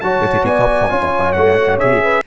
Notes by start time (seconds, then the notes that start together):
0.00 F#3 F#4 C#5 A5
0.43 B3 D5 G#5
0.89 C#4 F4 C#5
1.32 A3 F#4 F#5
1.77 C#4 G#4 E5
2.02 B4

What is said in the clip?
หรือสิทธิครอบครองต่อไปนะการที่